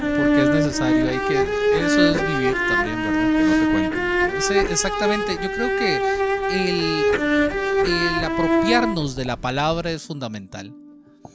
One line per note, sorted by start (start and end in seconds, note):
0.00 0.71 D4
0.72 1.08 D#4
1.09 1.45 G4
1.45 1.79 G#4
1.79 2.14 D4
2.18 2.52 G4
2.52 2.84 F4
2.84 3.92 D#4
3.94 4.28 F4
4.28 4.64 G4
4.65 5.36 G#4
5.36 6.79 G4
6.79 7.15 G#4
7.16 7.50 D4
7.50 7.85 G4
7.87 8.23 F4
8.23 8.95 E4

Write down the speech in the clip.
Porque es necesario. Hay que. Eso es vivir también, ¿verdad? Que no te cuenten. Sí, exactamente. Yo creo que el, el apropiarnos de la palabra es fundamental.